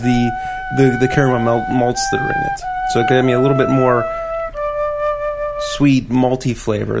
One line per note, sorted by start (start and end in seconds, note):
0.00 1.93 F#5
1.93 2.57 G5
2.60 3.23 F#5
3.23 4.52 E5
4.53 5.82 D5